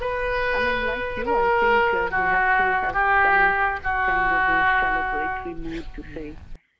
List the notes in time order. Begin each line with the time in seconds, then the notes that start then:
0.00 B4
1.25 A#4
2.10 F#4
2.93 G4
3.83 F#4